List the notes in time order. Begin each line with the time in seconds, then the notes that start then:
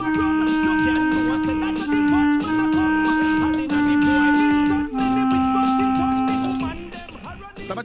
0.00 D#4
1.84 D4
2.44 D#4
3.66 D4
4.90 C4